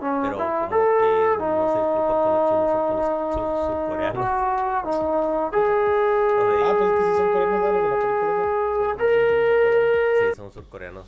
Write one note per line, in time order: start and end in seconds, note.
0.00 0.34 C#4
0.38 0.71 E4
0.71 1.39 A4
1.39 4.14 D#4
4.15 4.84 F#4
4.84 5.52 D#4
5.52 8.97 G#4
8.99 10.34 A#4